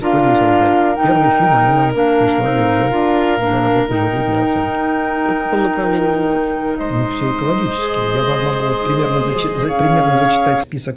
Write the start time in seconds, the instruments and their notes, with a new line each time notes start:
0.00 bassoon D4, clarinet F4, oboe A#4, flute F5
0.94 clarinet D#4, bassoon D#4, flute G5
1.93 bassoon A#3, clarinet D4, flute F5
2.42 bassoon C4, clarinet D#4
2.89 bassoon D4, clarinet F4
3.39 bassoon A#3, clarinet D4
3.87 bassoon D#4, clarinet D#4, flute G5
5.79 bassoon D#3
6.77 bassoon G#3, oboe C5, flute D#5
7.77 clarinet G#4
9.67 bassoon C#4, oboe C#5, flute F5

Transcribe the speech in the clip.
студию создать. Первый фильм они нам прислали уже для работы жюри, для оценки. А в каком направлении номинация? Ну, все экологические. Я вам могу вот примерно, зачи- за, примерно зачитать список,